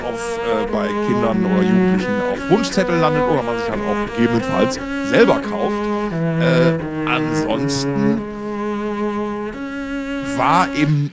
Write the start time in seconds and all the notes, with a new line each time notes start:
0.00 A#3
0.68 G#3
1.31 F#3
2.01 B3
2.37 C#4
2.72 B3
3.38 A#3
3.75 G#3
4.08 A#3
4.40 C4
4.78 C#4
5.43 G#3
6.11 E3
6.82 D#3
7.50 C#3
8.17 G#3
9.53 C#4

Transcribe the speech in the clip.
auf, äh, bei Kindern oder Jugendlichen auf Wunschzetteln landet oder man sich halt auch gegebenenfalls selber kauft. Äh, ansonsten war im